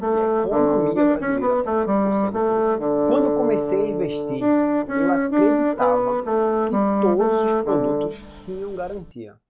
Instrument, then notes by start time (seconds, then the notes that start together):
bassoon
0.00 A3
0.50 D3
0.94 D4
1.20 C#4
1.40 B3
1.65 A3
1.85 G3
2.33 A3
2.78 D3
4.39 D4
4.87 C#4
5.30 D4
5.77 B3
6.25 A3
6.71 G3
7.18 A3
7.65 D3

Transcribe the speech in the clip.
que a economia brasileira consegue oferecer. Quando eu comecei a investir, eu acreditava que todos os produtos tinham garantia.